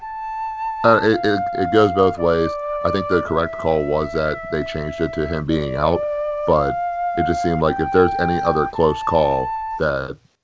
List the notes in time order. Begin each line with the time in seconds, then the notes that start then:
0.00 A5
1.11 F5
2.18 D5
3.25 E5
5.48 D5
6.53 F5
7.63 G5
8.72 A5